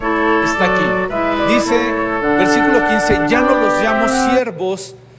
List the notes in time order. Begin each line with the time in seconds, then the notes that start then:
0.00 A3 E4 A4 C#5
0.53 F#3 F#4 D5
1.08 G#3 E4 B4 E5
1.37 D5
1.64 A3 A4 C#5
2.20 D3 D4 F#5
2.75 D4
3.30 B3 G4 D5
3.85 C4 E5
4.11 F#5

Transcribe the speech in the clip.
está aquí. Dice, versículo 15, ya no los llamo siervos